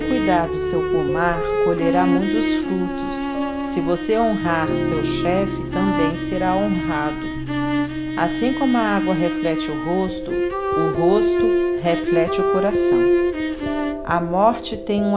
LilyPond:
\new Staff \with { instrumentName = "viola" } { \time 4/4 \tempo 4 = 137 dis'4 fis'2 gis'4 | cis'4 dis'4 cis'2~ | cis'4 dis'2.~ | dis'4 d'4 dis'2~ |
dis'4 d'4 dis'2~ | dis'2.~ dis'8 f'8 | g'4 f'2 dis'8 f'8 | g'4 f'4. dis'8 d'4 | }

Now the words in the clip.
cuidar do seu pomar, colherá muitos frutos. Se você honrar seu chefe, também será honrado. Assim como a água reflete o rosto, o rosto reflete o coração. A morte tem um